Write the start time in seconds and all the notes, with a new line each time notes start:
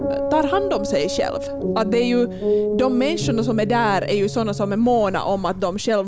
0.00 C#4
1.62 F#3
2.40 G#3
3.20 C#3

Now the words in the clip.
tar hand om sig själv. Att det är ju, de människorna som är där är ju sådana som är måna om att de själv